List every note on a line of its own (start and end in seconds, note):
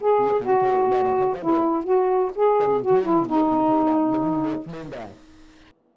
0.00 0.41 G#4
0.41 1.36 F#4
1.39 1.84 E4
1.84 2.31 F#4
2.35 2.81 G#4
2.81 3.02 F#4
3.02 3.26 E4
3.26 4.68 D#4